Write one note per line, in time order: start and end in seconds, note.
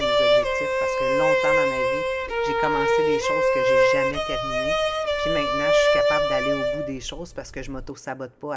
0.00 0.43 D5
0.43 2.27 C5
2.28 3.21 A#4
3.21 4.13 C5
4.13 5.06 D#5
5.06 6.90 D5